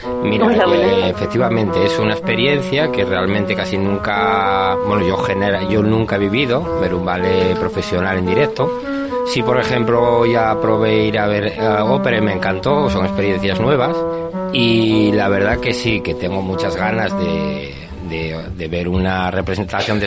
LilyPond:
\new Staff \with { instrumentName = "bassoon" } { \time 4/4 \tempo 4 = 109 b,4 b8 ais8 gis8 fis8 e4 | fis4 b,4 fis4 gis8 a8 | b2 fis4 gis4 | e4 a4 gis4 a8 b8 |
cis'8 b8 a4 b4 e4~ | e4 a8 g8 fis4 g4~ | g8 fis8 e4 fis4 b,4~ | b,2 e8 fis8 g4 | }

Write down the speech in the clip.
Mira, eh, efectivamente, es una experiencia que realmente casi nunca, bueno, yo genera, yo nunca he vivido ver un ballet profesional en directo. Sí, por ejemplo, ya probé ir a ver uh, ópera y me encantó, son experiencias nuevas. Y la verdad que sí, que tengo muchas ganas de, de, ver una representación de